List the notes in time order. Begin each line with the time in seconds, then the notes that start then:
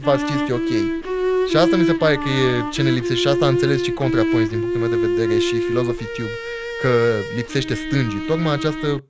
0.02 D4
0.51 E4
1.05 F#4
1.49 E4
1.99 D4
2.75 E4
2.98 F4
4.02 E4
4.49 F4
5.98 A#4
7.49 D#4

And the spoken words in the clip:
fascist e ok. Și asta mi se pare că e ce ne lipsește și asta am înțeles și ContraPoints din punctul meu de vedere și Philosophy Tube, că lipsește stângii. Tocmai această